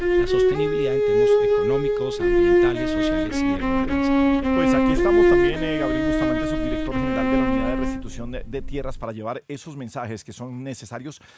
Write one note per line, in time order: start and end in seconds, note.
0.00 0.27 F4
0.27 0.54 F#4
0.54 2.19 G#4
2.19 2.74 F4
2.74 3.29 D#4
3.31 3.58 C#4
3.59 3.87 C4
3.88 4.42 C#4
4.42 4.97 C4
4.97 5.53 F4
5.54 6.90 D#4
6.90 8.01 C4